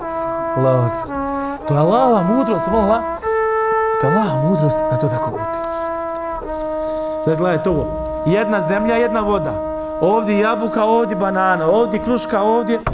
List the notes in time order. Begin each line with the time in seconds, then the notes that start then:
0.00 E4
1.06 C#4
1.61 D#4
2.14 E4
3.22 A4
4.25 D#4
5.34 E4
6.42 D#4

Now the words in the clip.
Allahu akbar. To je Allahova mudrost, Allah. To je Allahova mudrost da to tako bude. Znači, gledajte ovo. Jedna zemlja, jedna voda. Ovdje jabuka, ovdje banana, ovdje kruška, ovdje.